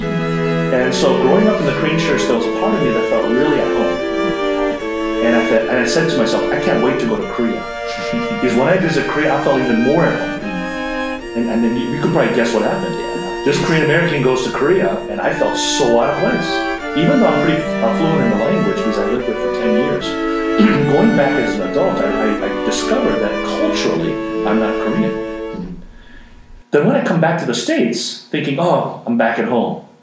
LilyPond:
<<
  \new Staff \with { instrumentName = "violin" } { \time 4/4 \tempo 4 = 75 e''4 d''2 cis''4 | d''2 cis''4 d''4~ | d''4 f''2 g''4~ | g''4 gis''4 ais''2~ |
ais''2. a''4 | g''4 f''4 e''2 | d''4 e''4 fis''4 e''4 | d''2 cis''2 | }
  \new Staff \with { instrumentName = "violin" } { \time 4/4 gis'4 a'4 b'4 a'4~ | a'4 g'4 a'2~ | a'4 d''2 dis''4~ | dis''2 d''2~ |
d''1~ | d''8 cis''8 d''2 cis''4 | b'4 a'2~ a'8 g'8 | fis'4 b'4 a'2 | }
  \new Staff \with { instrumentName = "viola" } { \time 4/4 b4 fis'4 e'2 | f'4 e'8 d'8 e'4 f'4~ | f'4 ais'2.~ | ais'4 dis'4 f'2~ |
f'1 | g'4 a'4 ais'4 a'8 g'8 | fis'4 e'4 d'4 cis'4 | d'4 e'2. | }
  \new Staff \with { instrumentName = "cello" } { \time 4/4 e4 fis4 gis4 a4 | d'8 c'8 ais4 a4 d'4~ | d'4 ais2 dis'4~ | dis'8 d'8 c'4 ais2~ |
ais2. d'4 | e'4 d'4 g4 a4 | b4 cis'4 d'4 a4 | b8 a8 gis4 a2 | }
>>